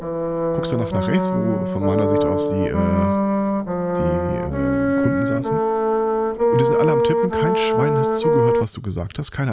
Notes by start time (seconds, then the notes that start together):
0.00 E3
0.90 F#3
1.79 D3
2.72 G3
3.65 F3
4.50 C#4
5.43 A3
6.38 A#3
7.29 A3
8.21 A#3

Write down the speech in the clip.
guckst danach nach rechts, wo von meiner Sicht aus die äh, die äh, Kunden saßen. Und die sind alle am Tippen, kein Schwein hat zugehört, was du gesagt hast, keiner